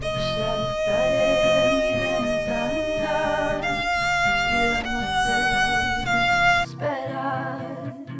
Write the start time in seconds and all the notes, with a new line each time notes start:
0.02 D#5
3.62 F5
4.85 F#5
6.05 F5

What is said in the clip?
saltaré de mi ventana y la muerte ahí me espera